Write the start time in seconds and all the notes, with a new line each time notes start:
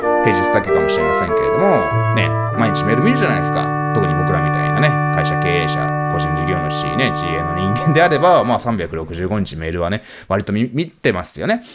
0.00 A#3 D4 F4 D5
0.65 G3 G4 A#4 E5
0.99 F4
1.26 A3 E4 A4 C#5
1.90 A2
2.22 D5
2.51 D3 F#4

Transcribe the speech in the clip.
平日だけかもしれませんけれども、ね、毎日メール見るじゃないですか。特に僕らみたいなね、会社経営者、個人事業主、ね、自営の人間であれば、まあ365日メールはね、割と見てますよね。